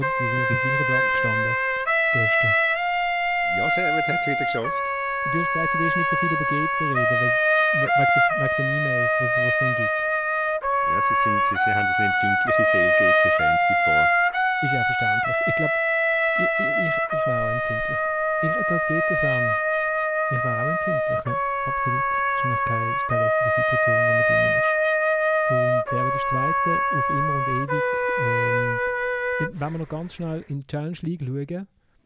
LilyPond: \new Staff \with { instrumentName = "trumpet" } { \time 4/4 \tempo 4 = 65 c''2 e''4 f''4~ | f''4 cis''2~ cis''8 dis''8~ | dis''8 f''8 dis''2~ dis''8 cis''8~ | cis''8 fis''4 dis''4 f''4 fis''8~ |
fis''8 e''2 dis''4.~ | dis''2. cis''4~ | cis''4 dis''2. | cis''2 b'2 | }